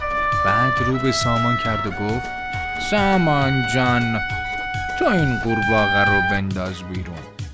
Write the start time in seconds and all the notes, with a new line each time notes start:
0.00 D5
0.93 E5
1.90 F#5
5.48 G5